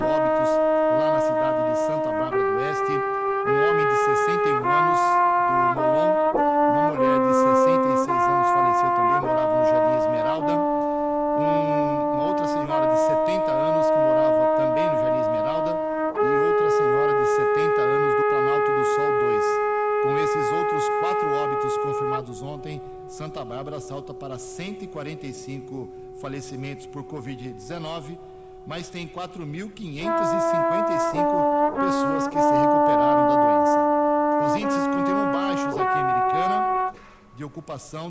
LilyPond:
\new Staff \with { instrumentName = "trombone" } { \time 4/4 \tempo 4 = 52 dis'2 g'4 gis'4 | f'4 dis'8 d'8 c'4 f'4 | dis'4 d'2 dis'4~ | dis'2 gis'2~ |
gis'2.~ gis'16 fis'8.~ | fis'1~ | fis'2 e'4 d'8 cis'8 | d'2 cis'4 fis'4 | }